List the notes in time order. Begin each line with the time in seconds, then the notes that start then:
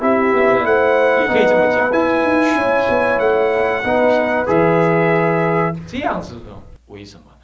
0.00 C4 E4 G4 E5
0.32 B3
0.64 A3 C5 F#5
1.27 B3 D#4 B4
1.92 E4 G#5
2.23 D#4
2.54 C#4 C#5
2.89 B3
3.19 A3 F#5
3.83 B3 D#4 B4
4.46 E3 G#4 E5